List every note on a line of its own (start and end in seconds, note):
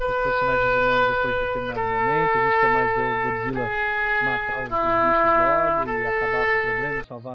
0.00 1.75 B4
1.75 3.52 A4
3.54 4.69 G#4
4.69 5.86 E4
5.86 7.03 A4